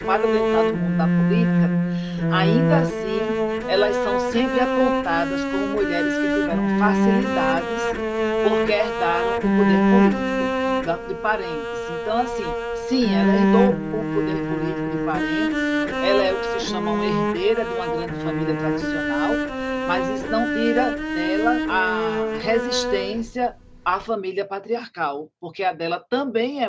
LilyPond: \new Staff \with { instrumentName = "cello" } { \time 4/4 \tempo 4 = 83 a4 f2 e4 | a4 b4 c'4 cis'4 | d'4 g4 c'8 ais8 a4 | ais4 g4 c'4 ais4~ |
ais2 g4 dis4~ | dis4 dis'8 d'8 c'8 ais8 gis4 | ais4 dis4 d'4 c'4 | d'4 dis'4 a4 b4 | }